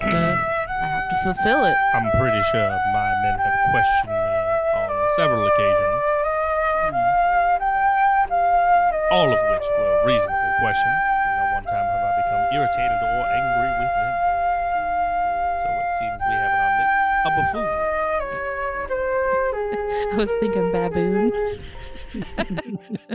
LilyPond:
\new Staff \with { instrumentName = "flute" } { \time 4/4 \tempo 4 = 89 e''4 fis''4 g''4 e''4 | fis''4 g''4 e''4~ e''16 d''8.~ | d''4~ d''16 dis''4 f''4 g''8.~ | g''16 f''4 dis''4 d''4 g''8.~ |
g''4~ g''16 f''2~ f''8.~ | f''1 | g''2 dis''4 cis''4 | c''4 gis'4 ais'4 gis'4 | }